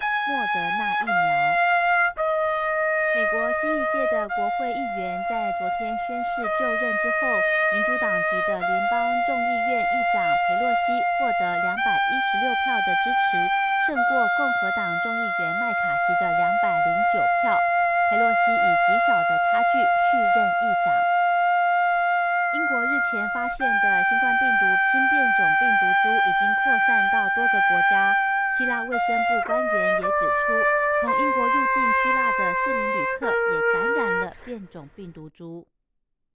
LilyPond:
\new Staff \with { instrumentName = "trumpet" } { \time 4/4 \tempo 4 = 56 gis''4 f''4 dis''2 | f''2 dis''2 | f''2. g''4~ | g''4 f''2.~ |
f''1~ | f''2 g''2~ | g''2. f''8 dis''8 | d''4 c''2 ais'4 | }